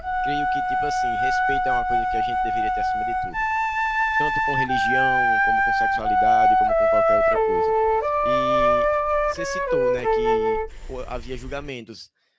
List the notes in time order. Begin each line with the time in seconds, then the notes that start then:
0.00 F#5
3.33 A5
4.67 G5
6.02 F#5
6.68 E5
7.34 A4
8.01 D5
9.36 C#5
9.67 B4
10.03 A4